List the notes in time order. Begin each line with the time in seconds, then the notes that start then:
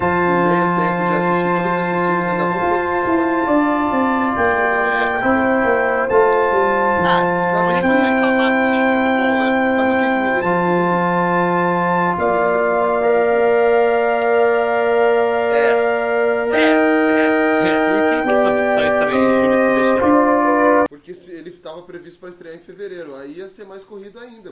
0.00 F3 F4 C5 A5
2.61 F4
3.05 E4
3.46 D4 D5
3.91 C4
4.35 A#3 G5
5.21 C4 E4 C5
5.63 A#3
6.09 A3 F4 A5
6.51 G3
6.97 F3
7.82 C4 E4 G5
10.41 F3 F4 A5
12.18 A#3 D5 F5
13.01 A#4
16.50 D#4 D#5 G5
18.23 B3 G4 D5
19.12 C4 C5 D#5
19.99 D4 F4 D5
20.44 B4